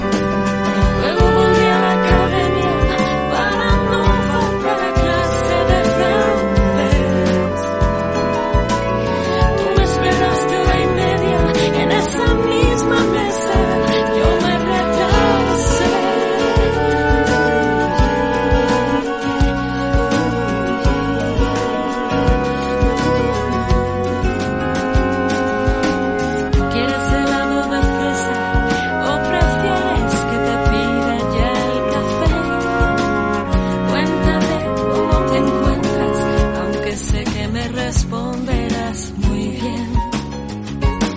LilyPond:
<<
  \new Staff \with { instrumentName = "clarinet" } { \time 4/4 \tempo 4 = 52 d''1 | e''2 d''4. cis''8~ | cis''8 b'2 a'4 cis''8~ | cis''8 e''4 cis''4 fis''4 gis''8~ |
gis''8 fis''2 dis''4.~ | dis''4 fis''2 f''4 | fis''2 f''4 dis''4 | f''4 dis''2 cis''4 | }
  \new Staff \with { instrumentName = "violin" } { \time 4/4 b'4 a'8 b'8 c''4 b'4 | c''2~ c''8 b'4. | a'4. gis'4 e'4 a'8~ | a'8 b'4 a'2 b'8~ |
b'8 cis''2 b'4.~ | b'4 gis'2. | ais'4 gis'2~ gis'8 fis'8 | f'4 ais'4 gis'8 fis'8 f'4 | }
  \new Staff \with { instrumentName = "trombone" } { \time 4/4 g'4 a'4 g'8 fis'8 g'4~ | g'4 a'4. e'4. | fis'16 g'16 fis'4 e'8 d'8 cis'4 e'8~ | e'2~ e'8 d'4.~ |
d'8 cis'2 fis'4.~ | fis'4 dis'2 cis'4~ | cis'4 dis'4 cis'4 c'4 | cis'2 c'4 gis4 | }
  \new Staff \with { instrumentName = "cello" } { \time 4/4 g4 fis4 d4 g4 | c'8 b8 a8 g8 fis8 gis4 a8~ | a8 d4 e4 a,4 a8~ | a8 gis4 a4 d'4 b8~ |
b8 ais2 b4.~ | b4 c'2 cis'4 | ais4 c'4 cis'4 gis4 | ais8 gis8 fis4 gis4 cis4 | }
>>